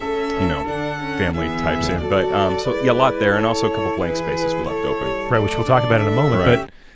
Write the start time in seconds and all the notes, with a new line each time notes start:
0.00 A3 C#4 A4 E5
0.64 D3 D4 F#5
0.99 C#4
1.33 E3 B3 G#4 E5
1.97 F#3 F#4 A4 D5
2.64 G#3 E4 B4
3.30 A3 A4 C#5
3.98 E3 G#4 B4
4.65 A3 A4 C#5
5.00 G3
5.33 F#3 A3 D5
5.65 D3 D4
5.97 A3 E5
6.32 C#4 G4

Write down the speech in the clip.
you know, family types in. But um, so yeah, a lot there, and also a couple blank spaces we left open. Right, which we'll talk about in a moment. Right. But